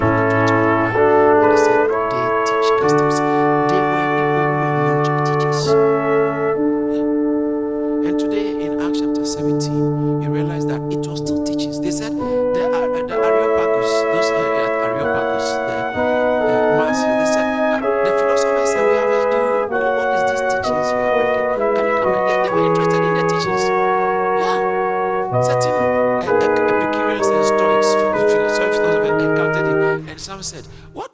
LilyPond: <<
  \new Staff \with { instrumentName = "trumpet" } { \time 4/4 \tempo 4 = 64 a'4. b'8 cis''4 d''4~ | d''2 e''4 fis''4~ | fis''1~ | fis''2 e''2 |
fis''2 gis''4 e''4~ | e''4 fis''4 dis''4 e''8 dis''8 | cis''2. dis''4 | b'4 cis''4 b'4 ais'4 | }
  \new Staff \with { instrumentName = "horn" } { \time 4/4 e'4 fis'8 gis'8 a'2~ | a'1~ | a'1~ | a'4 b'4 cis''2~ |
cis''4 b'8 a'8 dis''4 cis''4 | b'4 cis''4 b'2~ | b'4 ais'2 b'4 | dis'4 ais'4 gis'4. g'8 | }
  \new Staff \with { instrumentName = "trombone" } { \time 4/4 cis'4 d'4 e'4 fis'4~ | fis'2 cis'4 d'4~ | d'1~ | d'2 e'2~ |
e'4 dis'2 gis'4~ | gis'4 fis'2 e'8 fis'8 | gis'4 fis'2. | gis'4 dis'2. | }
  \new Staff \with { instrumentName = "tuba" } { \time 4/4 a,4 a2 d4~ | d2 a4 d'4~ | d'2 d2 | d'4 b4 a2 |
ais4 b4 c'4 cis'4 | gis4 ais4 b8 ais8 gis8 fis8 | e4 fis2 b,8 b8 | ais8 gis8 g4 gis4 dis4 | }
>>